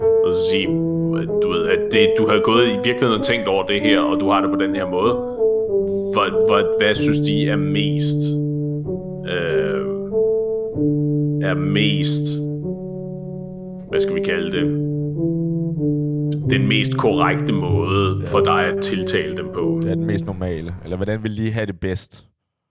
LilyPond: \new Staff \with { instrumentName = "tuba" } { \time 4/4 \tempo 4 = 95 a4 e4 gis4 a4 | b4 cis'4 d'4. cis'8 | b8 a8 g4 a4 d4~ | d2 fis4 g4 |
a4 d2. | fis2 g4 d4 | e4 d4 c4 d4 | g,4 g4 fis4 e4 | }